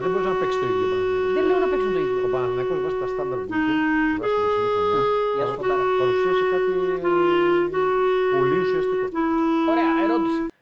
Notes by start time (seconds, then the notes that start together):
0.00 F#4
3.49 D#4
4.20 G#4
5.60 F#4
7.00 F4
7.69 F#4
9.11 E4